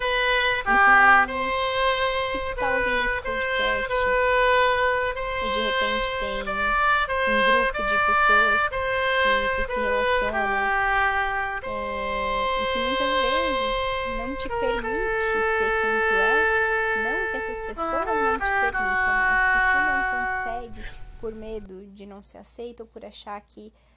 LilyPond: \new Staff \with { instrumentName = "oboe" } { \time 4/4 \tempo 4 = 93 b'4 g'4 c''2 | b'4 c''4 b'2 | c''2 d''4 c''4 | d''4. c''4. b'4 |
g'2 c''2~ | c''2~ c''8 ais'8 a'4~ | a'2.~ a'8 e'8 | a'8 g'8 fis'2. | }